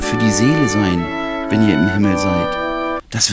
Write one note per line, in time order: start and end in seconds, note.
0.00 0.98 D4
0.00 0.97 F#4
0.00 2.01 A4
0.00 0.96 D5
0.96 2.00 C#4
0.96 2.00 E4
0.96 1.46 E5
1.49 1.99 F#5
2.00 3.00 B3
2.00 2.51 D4
2.00 3.00 D5
2.00 3.00 G5
2.52 3.00 E4